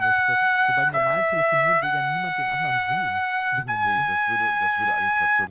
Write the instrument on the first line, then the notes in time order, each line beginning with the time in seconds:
trumpet
0.00 F#5
0.93 E5
1.82 F#5
3.67 G#5